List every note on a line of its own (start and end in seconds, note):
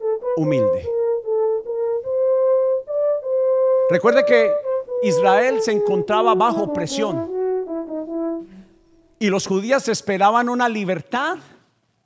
0.00 0.20 A4
0.21 0.42 B4
0.42 0.83 C5
0.84 1.23 A#4
1.23 1.64 A4
1.65 2.03 A#4
2.03 2.84 C5
2.87 3.22 D5
3.22 4.02 C5
4.03 4.63 D5
4.63 4.83 C5
4.87 5.47 B4
5.47 5.66 A4
5.66 6.06 G#4
6.07 6.46 F#4
6.46 6.66 E4
6.66 6.86 D4
6.88 7.07 C#4
7.07 7.26 E4
7.26 7.66 F#4
7.66 7.86 E4
7.88 8.06 D#4
8.06 8.46 E4